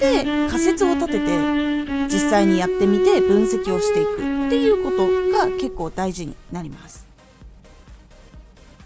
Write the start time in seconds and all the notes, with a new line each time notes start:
0.00 C#4
0.24 D4
0.52 E4
0.78 C#4
1.07 D4
1.87 C#4
2.09 D4
2.35 E4
2.61 F#4
3.65 G#4
4.19 C#4
4.71 F#4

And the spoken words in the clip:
で仮説を立てて実際にやってみて分析をしていくっていうことが結構大事になります。